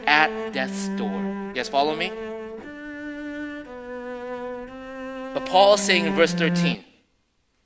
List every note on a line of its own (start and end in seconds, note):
0.00 0.52 A3
0.52 1.55 G3
1.55 2.58 A3
2.63 3.65 D4
3.65 4.68 B3
4.68 5.71 C4
5.71 6.23 G3
6.23 6.75 F3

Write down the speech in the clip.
at death's door. Guys follow me? But Paul is saying in verse 13,